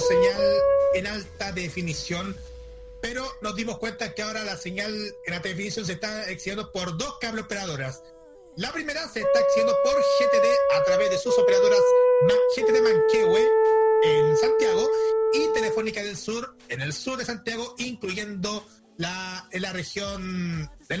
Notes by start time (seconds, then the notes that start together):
0.00 B4
0.34 C#5
1.03 B4
9.20 C#5
11.25 B4
12.59 A4